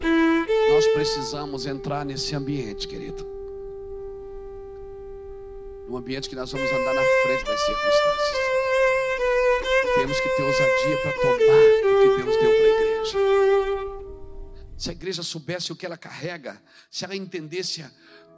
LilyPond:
\new Staff \with { instrumentName = "violin" } { \time 4/4 \tempo 4 = 137 e'4 a'2 g'4~ | g'1~ | g'1~ | g'2. c''4~ |
c''4 d''2 c''4~ | c''4 b'4 c''8 b'8 c''4~ | c''4. b'8 a'4 g'4 | a'2 g'2 | }